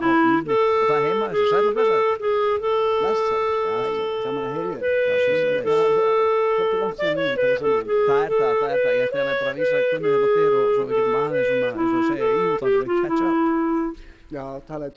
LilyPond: \new Staff \with { instrumentName = "clarinet" } { \time 4/4 \tempo 4 = 138 e'4 a'2 gis'4 | a'4 gis'4 a'2~ | a'2. b'4~ | b'4 a'2. |
d''8 cis''8 b'8 a'8 gis'4 a'4 | b'4 cis''4 b'4 gis'4~ | gis'4 a'4 b'4 e'4 | a'4 g'8 f'8 e'2 | }